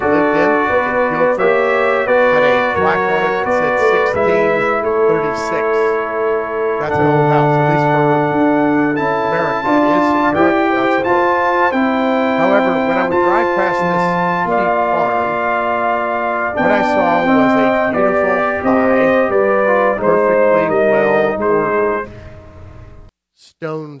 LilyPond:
<<
  \new Staff \with { instrumentName = "trumpet" } { \time 4/4 \tempo 4 = 87 d''2 e''4 d''4 | cis''4 d''4 e''4 cis''4~ | cis''2 fis''2~ | fis''4 a''2 g''4 |
a''4 g''2 a''4~ | a''4 f''2. | g''2 d''4 dis''4 | d''4 c''4 dis''4 c''4 | }
  \new Staff \with { instrumentName = "horn" } { \time 4/4 a'4 b'4 cis''4 b'4 | ais'4 b'2 a'4~ | a'1~ | a'2 d''4. c''8~ |
c''1~ | c''4 d''2.~ | d''4 dis''4 d''4 c''4 | b'4 c''4 ais'4 gis'4 | }
  \new Staff \with { instrumentName = "trombone" } { \time 4/4 fis'2 g'4 fis'4~ | fis'2 e'2~ | e'2 d'2~ | d'4 e'4 f'4 g'4 |
f'4 e'2 f'4~ | f'1 | d'4 c'4 g'2~ | g'8 f'8 dis'2. | }
  \new Staff \with { instrumentName = "tuba" } { \time 4/4 d'4 b4 ais4 b4 | fis4 b8 a8 gis4 a4~ | a2 d2 | d'4 cis'4 d'4 e'4 |
f'4 c'2 f'4 | f4 ais2. | b4 c'4 b4 c'4 | g4 gis4 g4 gis4 | }
>>